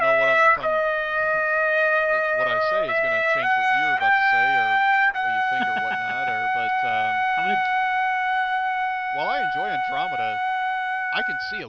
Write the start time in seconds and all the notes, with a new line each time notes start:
0.00 E5
0.62 D#5
2.87 E5
3.42 F#5
4.00 G5
5.14 F#5